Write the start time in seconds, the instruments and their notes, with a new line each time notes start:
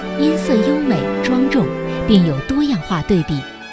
0.00 cello F#3, viola A3, violin A4 D5
0.43 violin C5
0.80 cello G3, viola D4, violin G4 B4
1.60 cello E3, viola C4, violin C5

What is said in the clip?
音色优美庄重，并有多样化对比，